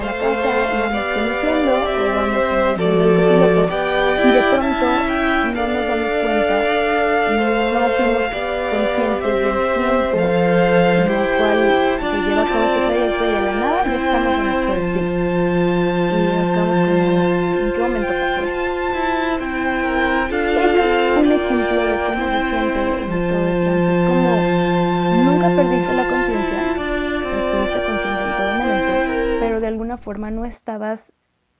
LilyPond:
<<
  \new Staff \with { instrumentName = "violin" } { \time 4/4 \tempo 4 = 65 f''2 e''4 d''4 | g''4 a''8 g''8 f''2~ | f''2 e''4 f''4 | g''4 a''4 g''2 |
a''2.~ a''8 g''8 | a''4 g''4 f''4 g''4~ | g''4 a''2.~ | a''2 g''2 | }
  \new Staff \with { instrumentName = "violin" } { \time 4/4 c''4 d''4. c''8 a'4 | d''4 e''4 d''2 | c''4 d''4 c''2~ | c''4 d''2 c''4~ |
c''1~ | c''4. ais'8 a'4 d''4 | c''1~ | c''4 d''2 c''8 ais'8 | }
  \new Staff \with { instrumentName = "viola" } { \time 4/4 a'4 g'2 fis'4 | g'4 e'4 a'2~ | a'4 g'2 a'4 | g'4 f'2 e'4 |
f'1~ | f'4 e'4 f'2 | e'4 f'2.~ | f'2. e'4 | }
  \new Staff \with { instrumentName = "cello" } { \time 4/4 a4 b4 c'4 f4 | b8 e'8 cis'4 d'2 | a4 b4 c'4 f4 | e'4 d'8 c'8 ais4 c'4 |
f2. f'4~ | f'8 e'8 c'4 d'8 c'8 ais4 | c'4 f2. | f'8 e'8 d'8 c'8 ais4 c'4 | }
>>